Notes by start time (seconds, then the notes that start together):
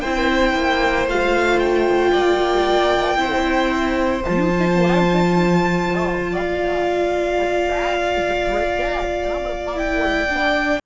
0.00 C4 E4 C5 G5
0.54 A#3
1.07 A3 F4 F5
1.59 G5
2.12 A#3 D5
3.16 C4 E4 C5
4.24 F3 F4 A5
6.32 A#3 D5 F5
9.74 E4 G5
10.29 D4